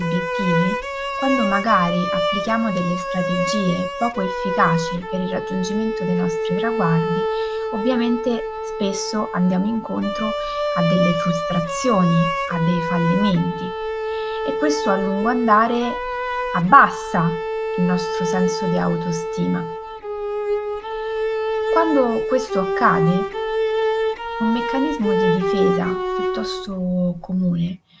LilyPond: \new Staff \with { instrumentName = "violin" } { \time 4/4 \tempo 4 = 72 b'4 cis''4 d''4 cis''4~ | cis''4 b'4 a'2~ | a'1 | d''2 cis''4 b'4 |
a'2. b'4 | a'1 | gis'4 a'2 g'4 | a'4 ais'4 a'8 g'8 fis'4 | }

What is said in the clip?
obiettivi, quando magari applichiamo delle strategie poco efficaci per il raggiungimento dei nostri traguardi, ovviamente spesso andiamo incontro a delle frustrazioni, a dei fallimenti e questo a lungo andare abbassa il nostro senso di autostima. Quando questo accade, un meccanismo di difesa piuttosto comune